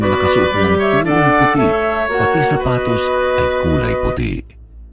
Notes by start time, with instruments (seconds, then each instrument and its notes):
0.00 bassoon B3, clarinet F#4, oboe B4, flute D5
0.50 bassoon G3, clarinet G4
0.78 oboe C#5, flute E5
1.03 bassoon D4, clarinet A4, oboe D5, flute F#5
1.55 bassoon A3, oboe C#5, flute E5
2.08 bassoon A#3, clarinet F#4, flute F#5
2.59 bassoon B3, oboe B4, flute D#5